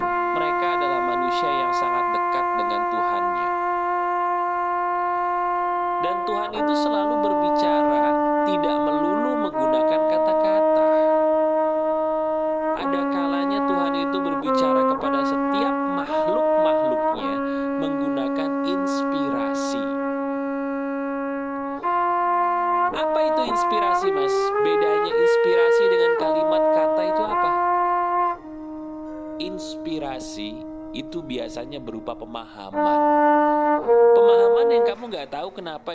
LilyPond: \new Staff \with { instrumentName = "trombone" } { \time 4/4 \tempo 4 = 55 f'1~ | f'2 d'2~ | d'8. dis'2. cis'16~ | cis'4~ cis'16 c'8 cis'4 dis'4 cis'16~ |
cis'1 | f'4 dis'8 f'8 g'8 gis'8 ais'4 | dis'4 f'4 dis'2~ | dis'2 d'4 ais4 | }